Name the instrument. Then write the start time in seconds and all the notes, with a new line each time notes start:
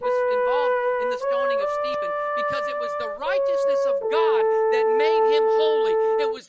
horn
0.01 B4
1.20 C#5
1.60 D5
3.22 C#5
4.01 A4